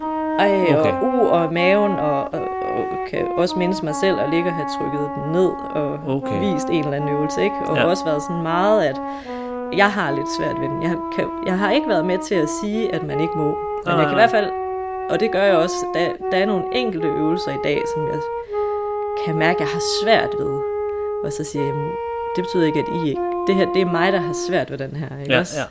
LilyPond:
\new Staff \with { instrumentName = "saxophone" } { \time 4/4 \tempo 4 = 78 dis'4 c'4 cis'4 fis'4 | f'8 dis'8 cis'2. | c'4 cis'2 dis'8 cis'8 | b4 e'2 dis'4 |
e'8 fis'8 gis'4 fis'2 | f'4 fis'4 gis'4 ais'4 | gis'1 | ais'2 f'2 | }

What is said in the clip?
Ej, okay. og u og maven, og, og, og kan også mindes mig selv at ligge og have trykket den ned og okay. vist en eller anden øvelse. Ikke? Og ja. også været sådan meget, at jeg har lidt svært ved den. Jeg, kan, jeg har ikke været med til at sige, at man ikke må. Men nej, jeg kan nej. i hvert fald, og det gør jeg også, der, der er nogle enkelte øvelser i dag, som jeg kan mærke, at jeg har svært ved. Og så siger jamen, det betyder ikke, at I ikke... Det her, det er mig, der har svært ved den her. Ikke ja, også?